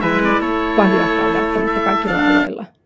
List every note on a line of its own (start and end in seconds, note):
0.00 0.40 G#3
0.00 2.07 E4
0.00 0.40 B4
0.00 0.21 E5
0.24 0.41 D5
0.40 2.05 A3
0.40 2.46 A4
0.40 1.64 C#5
1.66 2.06 E5
2.06 2.47 D4
2.06 2.47 F5